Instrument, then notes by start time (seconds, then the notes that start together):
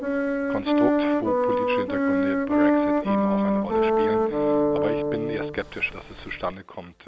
bassoon
0.00 C#4
0.65 D4
1.23 B3
1.87 C#4
2.47 D4
3.04 G3
3.68 A3
4.29 D3